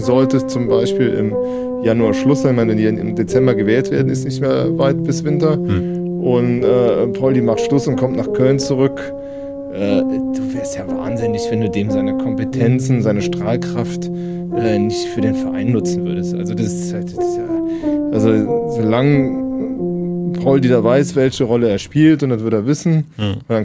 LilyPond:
\new Staff \with { instrumentName = "tuba" } { \time 4/4 \tempo 4 = 91 c'4 g4 b4 c'4 | f4 g4 c4 e4 | f2 g4 gis8 ais8 | c'8 gis8 cis'2 c'4 |
cis'8 c'16 cis'16 ais4 c'4 c4 | f2 f'4 c'4 | f2 f'8 e'8 d'8 c'8 | ais4 c'4 f2 | }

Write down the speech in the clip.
Sollte zum Beispiel im Januar Schluss sein, ich meine, wenn die im Dezember gewählt werden, ist nicht mehr weit bis Winter. Hm. Und äh, Pauli macht Schluss und kommt nach Köln zurück. Äh, du wärst ja wahnsinnig, wenn du dem seine Kompetenzen, seine Strahlkraft äh, nicht für den Verein nutzen würdest. Also das ist, halt- das ist ja, also solange Paul da weiß, welche Rolle er spielt und das wird er wissen, wenn er ein